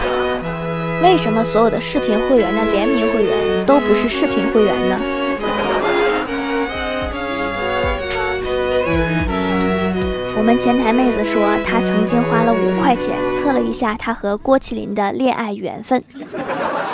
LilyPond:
<<
  \new Staff \with { instrumentName = "violin" } { \time 4/4 \tempo 4 = 139 dis''4 e''2.~ | e''8 dis''4 e''4 cis''4 dis''8~ | dis''8 e''4 cis''4 dis''4 cis''8~ | cis''8 dis''4 f''4 fis''4.~ |
fis''8 f''2 fis''4 dis''8~ | dis''8 gis''4 e''4. dis''4~ | dis''2 e''4 dis''4 | cis''2 b'2 | }
  \new Staff \with { instrumentName = "violin" } { \time 4/4 b'1~ | b'2~ b'8 a'4.~ | a'8 gis'4 fis'2~ fis'8~ | fis'8 b'8 ais'8 gis'4 ais'4 dis''8~ |
dis''8 cis''2. b'8~ | b'4. ais'4. b'4~ | b'1~ | b'4 ais'4 fis'2 | }
  \new Staff \with { instrumentName = "viola" } { \time 4/4 fis'4 gis'2.~ | gis'8 fis'4 e'2 fis'8~ | fis'8 b4 cis'4 b4 cis'8~ | cis'8 gis'8 fis'8 f'8 dis'8 cis'4 gis'8~ |
gis'2~ gis'8 fis'4.~ | fis'8 e'8 dis'8 cis'4 fis'4.~ | fis'2 e'4 fis'4 | gis'4 fis'8 e'8 d'2 | }
  \new Staff \with { instrumentName = "cello" } { \time 4/4 b4 e2.~ | e8 b4 gis4 a4 gis8 | fis8 gis4 ais4 b4 ais8~ | ais8 gis4 cis'8 c'8 ais4 c'8~ |
c'8 cis'4 b4 ais4 b8~ | b8 e4 fis2 b,8~ | b,4 a4 gis4 fis4 | e4 fis4 b,2 | }
>>